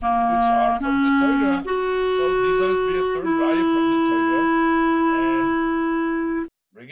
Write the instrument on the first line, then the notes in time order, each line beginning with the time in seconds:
clarinet
0.01 A#3
0.80 C#4
1.64 F#4
3.21 E4